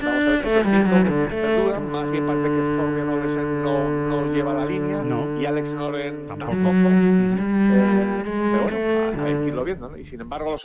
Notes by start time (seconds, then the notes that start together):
0.00 D4
0.43 A3
0.64 G3
0.84 F#3
1.08 D3
1.30 A3
1.76 D3
6.50 F#3
7.38 G3
8.24 G#3
8.70 A3
9.14 D3